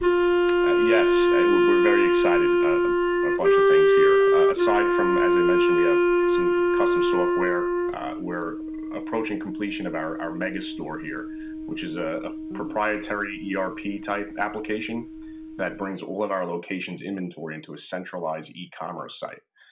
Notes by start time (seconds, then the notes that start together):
0.01 F4
3.41 G4
4.55 F4
7.93 D#4